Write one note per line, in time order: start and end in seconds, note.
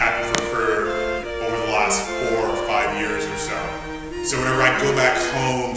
0.00 0.40 A#2
0.00 1.63 F4
0.00 0.83 A#4
0.00 0.59 D5
0.40 0.79 A#3
0.59 0.80 D#5
0.79 1.20 A3
0.79 1.21 C5
0.79 1.24 F5
1.21 1.64 A#3
1.21 2.04 A#4
1.21 1.86 D5
1.63 1.84 A3
1.63 2.04 G4
1.85 2.05 G3
1.85 2.04 D#5
2.04 2.45 A3
2.04 2.87 F4
2.04 2.46 C5
2.04 2.45 F5
2.45 2.86 A#3
2.45 4.30 A#4
2.45 2.87 D5
2.86 4.29 D#3
2.86 4.10 D#4
2.86 4.10 G5
4.10 4.31 F4
4.10 4.72 A#5
4.30 4.74 D#4
4.30 4.73 G4
4.30 5.53 D#5
4.72 4.94 G#3
4.72 5.12 F#4
4.72 4.93 B5
4.93 5.14 A#3
4.93 5.12 A#5
5.12 5.53 B3
5.12 5.33 F4
5.12 5.53 G#5
5.34 5.53 D#4